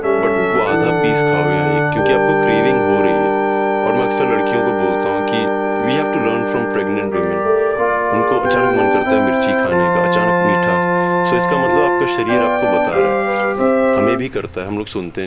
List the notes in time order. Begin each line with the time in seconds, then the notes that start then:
0.00 G3 C#4 A4 E5
0.36 F#3
0.66 E3 D4 F#5
0.97 D3
1.94 G3 A#4 G5
7.11 G4 D5
7.43 A3
7.76 A#3 F4
8.08 G#4
8.42 B3 G4 G5
8.74 D4
9.04 C4 E4 C5
9.70 F3 F4 A5
11.67 F4
12.27 B3 D5 G5
12.62 D4
12.92 G3 G4 C5 F5
13.25 B4
13.56 C4 C5 E5